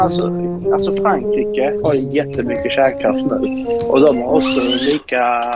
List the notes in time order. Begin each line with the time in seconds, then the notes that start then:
0.00 F3
0.63 G3
1.21 G#3
1.83 C#3
2.45 C#4
3.05 C4
3.64 A#3
4.29 C4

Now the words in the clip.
alltså, alltså Frankrike har ju jättemycket kärnkraft nu. Och de har också lika